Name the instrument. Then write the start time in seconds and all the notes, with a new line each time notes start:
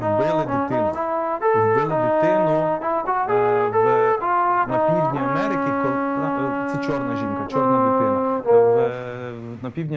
trombone
0.00 D#4
0.46 C#4
0.70 D#4
0.94 E4
1.41 A4
1.90 D#4
2.81 E4
3.06 F#4
3.28 G#4
3.72 A4
4.21 F4
4.68 D#4
5.16 C#4
7.50 C4
8.43 A#3